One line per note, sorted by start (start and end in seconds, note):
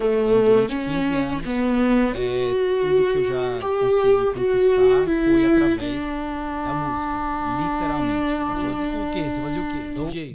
0.00 0.69 A3
0.69 1.41 C#4
1.45 2.14 B3
2.14 3.59 F#4
3.61 4.33 G4
4.36 5.06 F#4
5.06 5.78 E4
5.80 10.12 D4